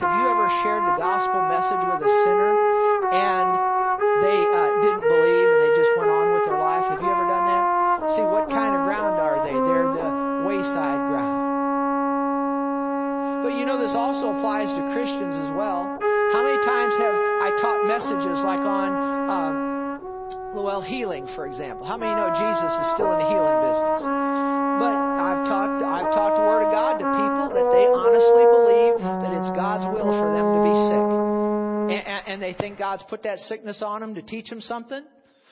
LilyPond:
\new Staff \with { instrumentName = "trombone" } { \time 4/4 \tempo 4 = 60 f'4 fis'4 gis'4 fis'4 | gis'4 ais'4 gis'8 fis'8 f'4 | dis'8 cis'8 dis'8 c'8 cis'2~ | cis'1 |
gis'2 cis'2 | fis'2 e'4 dis'4 | cis'2 dis'4 cis'8 b8 | ais4 fis4 gis2 | }